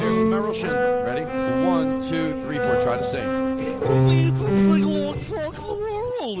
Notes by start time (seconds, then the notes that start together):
0.00 A3
0.66 B3
1.27 C4
2.54 B3
3.18 C4
3.84 C3
4.46 G3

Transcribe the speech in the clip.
Here, Merrill Shindler. Ready? One, two, three, four. Try to sing. It's the easiest sing along song in the world.